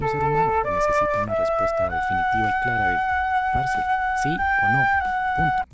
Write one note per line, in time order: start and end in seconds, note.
0.01 0.63 A4
0.64 1.26 D5
1.27 1.89 E5
1.89 4.38 F#5
4.38 5.00 G5
5.00 5.62 F#5